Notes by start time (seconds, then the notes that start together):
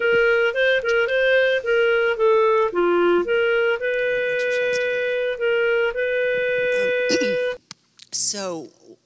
0.00 A#4
0.54 C5
0.83 A#4
1.07 C5
1.63 A#4
2.16 A4
2.72 F4
3.24 A#4
3.79 B4
5.38 A#4
5.94 B4